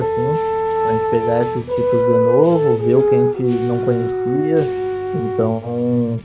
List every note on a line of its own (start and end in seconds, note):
0.00 1.66 A4
1.67 2.51 B4
2.51 2.78 A4
2.78 3.34 G#4
3.34 5.53 F#4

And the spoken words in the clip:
assim, pra gente pegar esses títulos de novo, ver o que a gente não conhecia. Então